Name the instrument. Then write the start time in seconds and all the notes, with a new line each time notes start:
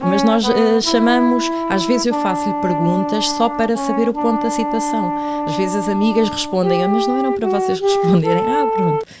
saxophone
0.00 C#4
0.40 B3
0.82 E4
2.07 D4
3.71 C#4
4.11 D4
6.59 G4
7.39 F#4
7.78 G4
8.21 A4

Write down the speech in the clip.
mas nós uh, chamamos, às vezes eu faço-lhe perguntas só para saber o ponto da situação. Às vezes as amigas respondem, ah, mas não eram para vocês responderem. Ah, pronto,